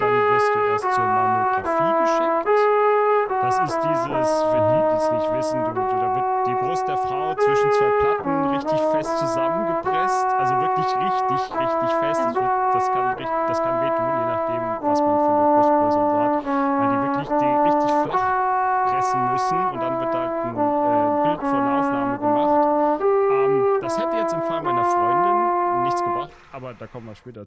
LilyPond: \new Staff \with { instrumentName = "trombone" } { \time 4/4 \tempo 4 = 73 gis'4 fis'4 e'4 gis'4 | fis'8 e'8 dis'2 fis'4~ | fis'4 gis'4 cis'8 dis'8 e'4 | fis'2 e'4 fis'4 |
e'2 d'2 | cis'4 d'4 fis'2 | e'4 d'4 cis'4 d'4 | g'4 e'4 f'2 | }